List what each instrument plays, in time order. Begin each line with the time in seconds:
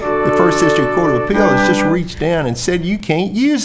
0.00 bassoon D3, clarinet F#4, oboe A4, flute D5
1.29 bassoon G3, clarinet D4, oboe G4, flute B4